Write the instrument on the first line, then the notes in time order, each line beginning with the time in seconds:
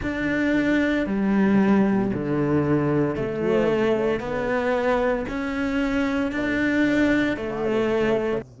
cello
0.02 D4
1.06 G3
2.13 D3
3.15 A3
4.20 B3
5.28 C#4
6.32 D4
7.36 A3